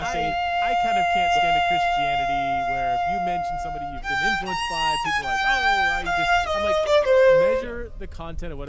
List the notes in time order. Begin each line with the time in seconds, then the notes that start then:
0.00 F5
4.02 G5
4.46 A#5
5.05 G#5
5.22 G5
6.05 F5
6.45 D#5
6.86 D5
7.04 C5